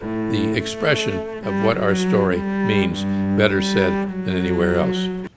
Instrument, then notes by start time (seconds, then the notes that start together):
cello
0.02 A2
0.58 A3
1.42 G3
1.74 F#3
2.34 G3
2.90 G2
3.49 G3
4.07 F#3